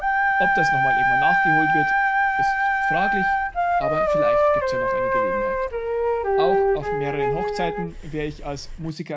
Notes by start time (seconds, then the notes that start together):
0.00 G5
3.54 F5
3.81 D#5
4.07 D5
4.61 C5
5.71 A#4
6.23 G4
6.81 G#4